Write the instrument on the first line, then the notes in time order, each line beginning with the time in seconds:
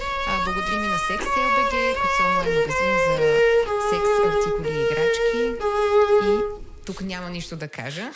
viola
0.00 C#5
0.46 D#5
1.25 C#5
1.71 C5
1.95 C#5
2.45 A#4
2.69 C5
3.17 A#4
3.65 G#4
4.64 A#4
5.59 G#4